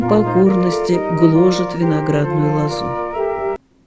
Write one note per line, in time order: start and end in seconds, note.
0.00 0.43 A#2
0.00 0.22 D4
0.00 0.44 F4
0.00 0.23 A#4
0.22 0.44 D#4
0.22 0.45 C5
0.44 0.66 A#3
0.44 0.89 F4
0.44 2.23 A#4
0.44 0.89 D5
0.69 0.90 A3
0.89 1.35 G3
0.89 1.30 D#4
0.89 1.33 D#5
1.30 1.79 F3
1.30 1.75 F4
1.30 1.78 D5
1.79 2.23 D#3
1.79 2.24 G4
1.79 2.69 C5
2.23 2.68 F3
2.23 3.14 F4
2.23 2.67 A4
2.67 3.13 A#3
2.67 3.56 A#4
2.67 3.13 D5
3.13 3.36 A3
3.13 3.56 G4
3.13 3.56 E5
3.37 3.56 G3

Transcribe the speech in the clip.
покорности гложет виноградную лозу.